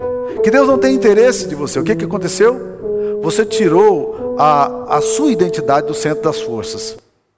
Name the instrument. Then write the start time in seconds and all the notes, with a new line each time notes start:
tuba
0.00 B3
0.36 A3
0.71 G3
1.39 F#3
1.75 E3
2.09 F#3
2.81 G#3
3.48 A3
4.18 B3
4.87 A3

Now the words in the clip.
Que Deus não tem interesse de você. O que, que aconteceu? Você tirou a, a sua identidade do centro das forças.